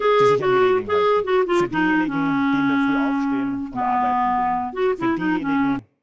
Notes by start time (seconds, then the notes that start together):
0.00 G#4
0.39 F#4
0.86 G#4
1.23 F#4
1.46 F4
1.70 D#4
2.07 C#4
3.72 B3
4.73 F#4
4.98 E4
5.17 D#4
5.39 C#4